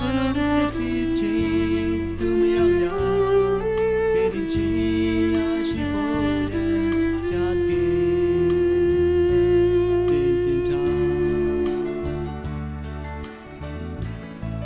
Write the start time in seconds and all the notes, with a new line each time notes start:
0.00 C4
0.34 D4
0.73 E4
2.18 F4
2.89 G4
3.60 A4
4.33 E4
5.77 D4
6.52 E4
7.22 F4